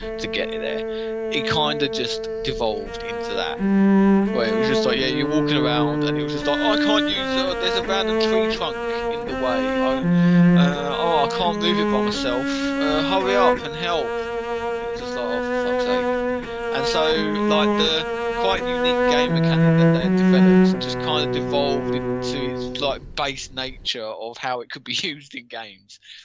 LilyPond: \new Staff \with { instrumentName = "cello" } { \time 4/4 \tempo 4 = 84 a1 | ais4 g4 a4 d4~ | d4 d'4 c'8 ais8 a4 | ais4 c'4 f4 ais4 |
gis4 cis'4. b8 ais4~ | ais4 b2 ais4 | gis4 ais4 b4 e4 | fis4 b,2. | }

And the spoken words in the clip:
to get there. It kind of just devolved into that. Where it was just like, yeah, you're walking around, and it was just like, oh, I can't use. Uh, there's a random tree trunk in the way. I, uh, oh, I can't move it by myself. Uh, hurry up and help. It's just like, oh, for fuck's sake. And so, like the quite unique game mechanic that they had developed just kind of devolved into its like base nature of how it could be used in games,